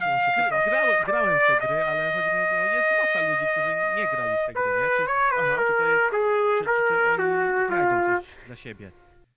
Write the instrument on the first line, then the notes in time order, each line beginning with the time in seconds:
trumpet
0.00 F5
0.50 D#5
1.06 D5
1.60 D#5
4.55 B4
5.07 C#5
5.30 B4
5.57 A#4
6.12 G#4
6.66 A#4
7.18 F#4
7.70 F4